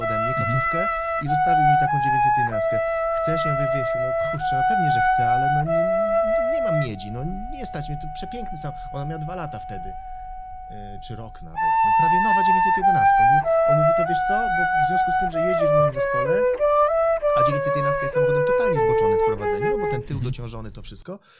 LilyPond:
\new Staff \with { instrumentName = "flute" } { \time 4/4 \tempo 4 = 96 e''2 fis''4 gis''4 | e''2. fis''4~ | fis''4 e''2 fis''4~ | fis''1~ |
fis''2~ fis''8 a''4.~ | a''8 g''4 e''4 fis''4.~ | fis''8 e''8 d''8 cis''8 b'8 d''8 e''8 d''8 | cis''4 b'4 a'4 gis'4 | }